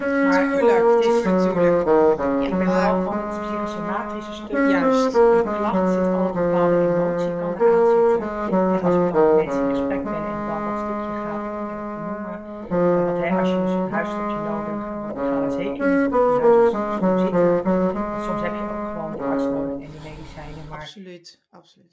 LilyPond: \new Staff \with { instrumentName = "bassoon" } { \time 4/4 \tempo 4 = 97 cis'4 ais4 fis8 f8 dis8 cis8 | fis4 gis2~ gis16 cis'8 c'16~ | c'16 ais8 gis8 fis4 f4.~ f16~ | f16 ais4 gis8 fis8 f8 dis8 cis8.~ |
cis16 gis2.~ gis8.~ | gis8 f4 fis4 gis4.~ | gis8 cis4 cis'8 b8 ais8 gis8 fis8 | f8 fis8 gis2 cis4 | }